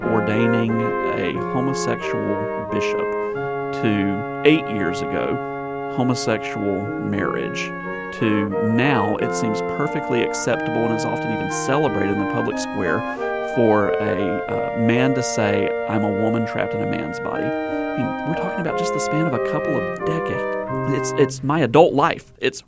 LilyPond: <<
  \new Staff \with { instrumentName = "trumpet" } { \time 4/4 \tempo 4 = 90 f'4 c''4 cis''2 | c''4 f''2.~ | f''2~ f''8. cis''4~ cis''16~ | cis''8. dis''4 f''2 g''16~ |
g''2~ g''8. gis''4 g''16~ | g''8. fis''8 f''2~ f''8.~ | f''2 g''2 | f''4 dis''4 d''4 c''4 | }
  \new Staff \with { instrumentName = "horn" } { \time 4/4 c'4 f'4 gis'4 ais'4 | gis'1~ | gis'2.~ gis'8. ais'16~ | ais'16 a'8 ais'4 a'4 ais'4~ ais'16~ |
ais'2~ ais'8. dis''8 d''8 dis''16~ | dis''4.~ dis''16 d''2~ d''16~ | d''2 dis''4. d''8 | c''2 b'4 g'4 | }
  \new Staff \with { instrumentName = "trombone" } { \time 4/4 gis8 ais8 c'4 f'4 dis'4~ | dis'4 cis'2.~ | cis'1~ | cis'16 c'8 ais8 a8 c'4 d'4 dis'16~ |
dis'4~ dis'16 f'8 g'8 f'8 dis'8 f'8 g'16~ | g'16 dis'8 c''4 ais'2~ ais'16~ | ais'2. dis'4 | f'4 g'4 f'8 dis'4. | }
  \new Staff \with { instrumentName = "tuba" } { \time 4/4 f8 g8 gis8 g8 f4 g4 | gis4 cis2.~ | cis2~ cis16 dis8 f4 fis16~ | fis4.~ fis16 f4 ais4 dis16~ |
dis4.~ dis16 dis'8 d'8 c'4 ais16~ | ais8. a4 ais2~ ais16~ | ais2 dis'8 d'8 c'8 ais8 | gis4 g8 f8 g4 c4 | }
>>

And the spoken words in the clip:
ordaining a homosexual bishop to eight years ago homosexual marriage to now it seems perfectly acceptable and is often even celebrated in the public square for a uh, man to say, I'm a woman trapped in a man's body. I mean, we're talking about just the span of a couple of decades. It's, it's my adult life. It's